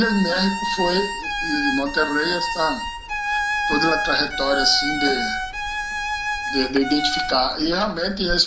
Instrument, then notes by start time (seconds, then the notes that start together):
violin
0.00 A#5
1.23 G#5
1.85 A#5
3.08 G#5
4.30 F#5
5.52 G#5
6.81 F#5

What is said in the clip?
em México foi, em Monterrey, está toda a trajetória assim de de, de, identificar. E realmente esse